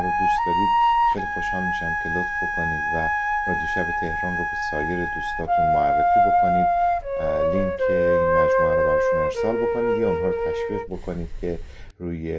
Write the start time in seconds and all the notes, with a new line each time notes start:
0.00 G#5
0.37 A#5
1.17 G#5
5.46 F5
7.02 C#5
7.79 C5
9.34 A#4